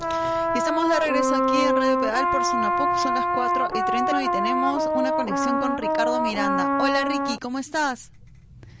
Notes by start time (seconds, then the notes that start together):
0.00 E4
1.06 C4
2.12 F4
3.71 F#4
4.23 F4
4.74 D#4
5.28 C#4
5.80 D#4
6.34 C#4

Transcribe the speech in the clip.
Y estamos de regreso aquí en Radio Pedal por Sonapuc, son las 4 y 30 y tenemos una conexión con Ricardo Miranda. Hola Ricky, ¿cómo estás?